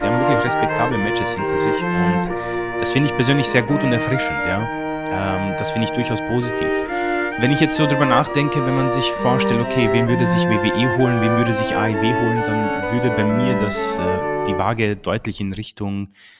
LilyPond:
<<
  \new Staff \with { instrumentName = "trumpet" } { \time 4/4 \tempo 4 = 131 ais'4. c''8 d''4 c''4~ | c''4 d''2. | dis''4 f''4 g''2~ | g''2 dis''4 f''4 |
g''4 a''4 ais''2~ | ais''2 a''2 | g''2 a''4 fis''4~ | fis''4 e''4. d''4. | }
  \new Staff \with { instrumentName = "flute" } { \time 4/4 f'4 g'8 a'8 ais'2 | a'4 ais'2.~ | ais'1~ | ais'1~ |
ais'4 c''4 d''2~ | d''4 e''4 c''2 | d''4 c''8 ais'8 a'2 | b'2 a'2 | }
  \new Staff \with { instrumentName = "horn" } { \time 4/4 d'4 dis'4 f'4 g'4 | f'1 | dis'4. d'8 dis'2~ | dis'2 g'4 f'4 |
dis'2 f'2 | ais'4 g'4 f'2~ | f'4 e'2 d'4~ | d'2 cis'4 fis'4 | }
  \new Staff \with { instrumentName = "cello" } { \time 4/4 ais4 dis4 ais,4 dis4 | f4 ais,2 ais8 gis8 | g8 dis8 ais4 dis2~ | dis2 dis'4 d'4 |
dis'4 c'4 ais2 | g4 c'8 c8 f4 f'4 | b4 c'4 cis'4 d'8 cis'8 | b8 a8 g4 a4 d4 | }
>>